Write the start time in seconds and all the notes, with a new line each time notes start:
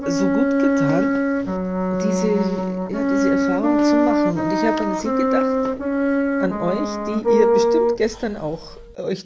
0.00 C#4
1.46 F#3
2.91 C#4
3.61 D4
4.34 D#4
5.03 C4
5.79 C#4
6.48 G#3
7.23 A#3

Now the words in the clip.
so gut getan, diese, ja, diese Erfahrung zu machen. Und ich habe an Sie gedacht, an euch, die ihr bestimmt gestern auch euch